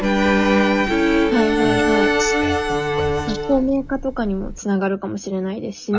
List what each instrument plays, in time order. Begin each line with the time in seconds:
0.00 cello G3, viola D4, violin B4 G5
0.88 cello C#4, viola E4, violin A4
1.31 viola D4, cello D4, violin F#5
2.69 cello D3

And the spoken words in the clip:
ていうはいはいはいには思いま。すね。これに関して透明化とかにもつながるかもしれないですしね。